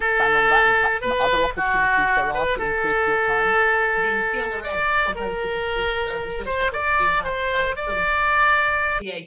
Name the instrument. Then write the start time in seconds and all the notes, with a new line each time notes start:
oboe
0.00 A4
1.01 B4
1.57 F#4
2.33 B4
2.58 A4
4.63 D5
5.15 A#4
6.45 C5
6.72 D5
7.24 C5
7.76 D5